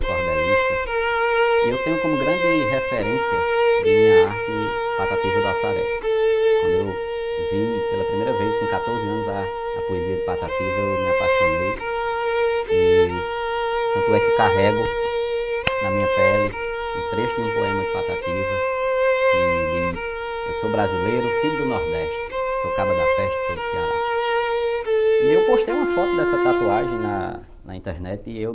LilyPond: \new Staff \with { instrumentName = "violin" } { \time 4/4 \tempo 4 = 70 c''4 ais'4 c''4. ais'8~ | ais'8 a'8 ais'2 a'4 | ais'1~ | ais'16 c''4. ais'4 a'8 ais'8.~ |
ais'2~ ais'16 c''4 ais'8.~ | ais'4~ ais'16 c''2 ais'8.~ | ais'2 c''4. ais'8~ | ais'4 a'4 f'2 | }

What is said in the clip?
cordelista e eu tenho como grande referência de minha arte Patativa do Assaré. Quando eu vi pela primeira vez, com 14 anos, a, a poesia de Patativa, eu me apaixonei e tanto é que carrego na minha pele um trecho de um poema de Patativa que diz: Eu sou brasileiro, filho do Nordeste, sou caba da peste, sou do Ceará. E eu postei uma foto dessa tatuagem na, na internet e eu